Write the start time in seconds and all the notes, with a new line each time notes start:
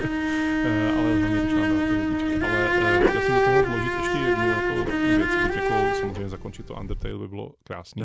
0.00 D#4
2.40 F4
3.08 G4
3.63 F4
4.89 D#4
5.20 F4
5.49 G4